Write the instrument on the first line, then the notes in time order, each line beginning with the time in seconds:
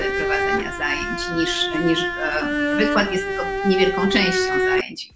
cello
0.00 G4
0.60 F4
2.39 D4
3.01 G4
4.19 F#4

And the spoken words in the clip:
prowadzenia zajęć niż, niż e, wykład jest tylko niewielką częścią zajęć.